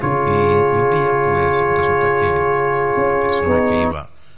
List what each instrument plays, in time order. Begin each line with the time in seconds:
0.00 tuba C#3, trombone F4, horn G#4, trumpet C#5
2.96 tuba C#4
3.46 tuba B3, trombone D#4